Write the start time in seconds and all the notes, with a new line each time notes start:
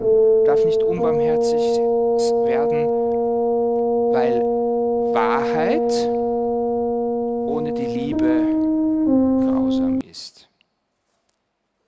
0.00 A3
0.97 A#3
8.11 D#4
9.06 C4